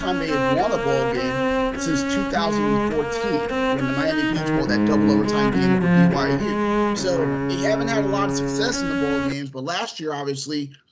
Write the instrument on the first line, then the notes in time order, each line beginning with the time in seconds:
cello
0.00 C#4
0.28 C4
0.60 A#3
1.15 C4
1.75 C#4
2.34 G#3
2.91 A#3
3.49 C4
3.79 C#4
4.08 D#4
4.36 D#3
4.66 G#2
5.23 G#3
5.54 F#3
5.81 F3
6.14 C#3
6.39 G#3
6.99 C#3
8.72 C#4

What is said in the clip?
time they had won a bowl game since 2014 when the Miami Beach Bowl, that double overtime game over BYU. So right. they haven't had a lot of success in the bowl games, but last year, obviously,